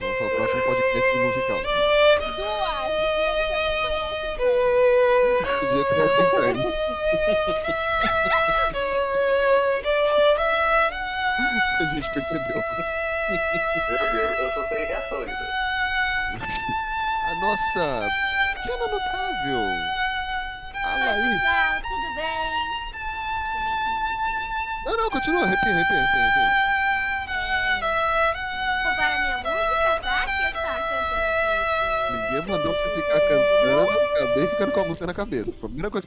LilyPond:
\new Staff \with { instrumentName = "violin" } { \time 4/4 \tempo 4 = 55 c''4. d''8 dis''2 | b'4 cis''4 dis''4 e''4 | cis''4 d''8 e''8 fis''4 e''4~ | e''2 fis''4 a''4~ |
a''8 g''8 fis''2 g''4 | ais''4 a''2 g''4~ | g''4 fis''8 e''8 fis''4 e''8 fis''16 g''16 | e''4.~ e''16 d''2~ d''16 | }